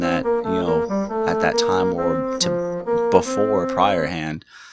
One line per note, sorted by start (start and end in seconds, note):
0.00 0.22 C4
0.22 0.42 A#3
0.42 0.64 A3
0.65 0.87 A#3
0.88 1.08 G3
1.08 1.51 A3
1.51 1.94 A#3
1.96 2.40 C4
2.40 2.84 F3
2.85 3.24 A#3
3.24 4.11 C4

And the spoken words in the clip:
that you know at that time or to before prior hand